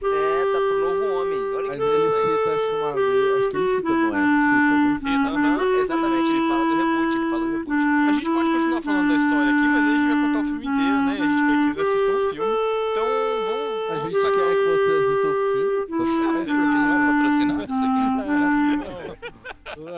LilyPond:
\new Staff \with { instrumentName = "clarinet" } { \time 4/4 \tempo 4 = 102 g'2. a'4~ | a'4 g'4 fis'8 e'8 d'4~ | d'8 cis'8 d'8 fis'8 e'2~ | e'4 d'4 e'4 d'4~ |
d'2 cis'4 d'4 | g'4 a'2. | g'2. e'4 | d'2 c'4 d'4 | }